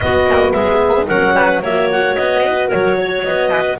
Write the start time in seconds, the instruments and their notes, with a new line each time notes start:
0.00 double bass B3, horn B3, clarinet F#4 D#5
0.26 double bass A#3
0.52 double bass G#3, clarinet G#4 E5
1.07 double bass F#3, horn C#4, clarinet A#4 F#5
1.36 clarinet B4
1.62 double bass A#3, horn F#4, clarinet C#5 E5
1.91 clarinet F#5
2.15 double bass B3, clarinet D#5
2.43 clarinet B4
2.68 double bass F#3, clarinet A#4 C#5
2.97 clarinet C#5
3.23 double bass B3, clarinet D#5
3.49 clarinet B4